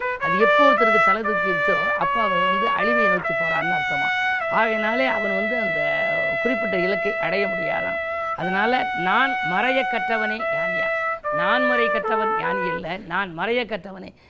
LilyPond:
\new Staff \with { instrumentName = "trumpet" } { \time 4/4 \tempo 4 = 150 b'8 cis''8 d''4 e''4 d''4~ | d''4 cis''2 d''4 | e''4 fis''2 e''4~ | e''1~ |
e''1~ | e''4 fis''2.~ | fis''2 e''2 | d''2 a'4 b'4 | }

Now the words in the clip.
அது எப்போ ஒருத்தனுக்கு தலை தூக்கிடுச்சோ அப்போ அவர் வந்து அழிவை நோக்கி போகிறான்னு அர்த்தமா? ஆகையினாலே அவன் வந்து அந்த குறிப்பிட்ட இலக்கை அடைய முடியாதான். அதனால் நான் மறைய கற்றவனே ஞானியா நான் முறை கற்றவன் ஞானி இல்லை நான் மறைய கற்றவனே.